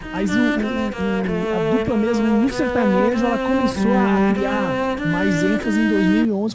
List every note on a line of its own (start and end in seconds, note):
0.02 0.28 D#4
0.28 0.59 D4
0.62 0.92 C4
0.92 1.23 A#3
1.27 1.86 A3
1.86 2.49 A#3
2.50 3.12 B3
3.12 3.74 C4
3.75 4.35 G3
4.35 4.98 C4
4.98 5.60 D4
5.63 6.25 D#4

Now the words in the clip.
Mas o, o, o, a dupla mesmo no sertanejo, ela começou a, criar mais ênfase em 2011,